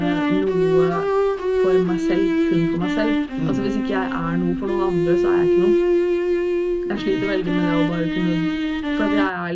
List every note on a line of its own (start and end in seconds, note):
0.00 0.47 D4
0.47 0.91 F#4
0.91 1.38 G4
1.38 1.85 F#4
1.86 2.79 E4
2.80 3.26 D4
3.29 4.67 C4
4.67 6.95 F4
6.95 7.42 D#4
7.46 7.91 D4
7.91 8.82 D#4
8.82 9.29 D4